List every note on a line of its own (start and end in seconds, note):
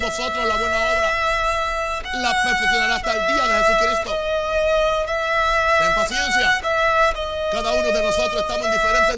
0.00 2.03 E5
2.04 3.03 F#5
3.03 4.04 E5
4.07 5.06 D#5
5.06 6.08 E5
6.10 6.61 F#5
6.63 7.14 E5
7.14 8.62 D#5
8.62 9.13 E5